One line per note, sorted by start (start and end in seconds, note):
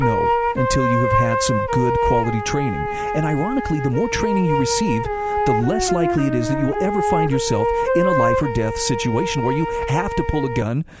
0.00 0.54 A#4
0.56 1.67 C5
1.67 2.23 A#4
2.23 3.91 G#4
3.93 5.04 A#4
5.04 5.60 G#4
5.61 5.88 F#4
5.88 6.15 F4
6.17 6.71 D#4
6.71 7.28 G#4
7.30 7.86 A#4
7.86 8.42 C5
8.42 10.64 A#4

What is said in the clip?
know until you have had some good quality training. And ironically, the more training you receive, the less likely it is that you will ever find yourself in a life or death situation where you have to pull a gun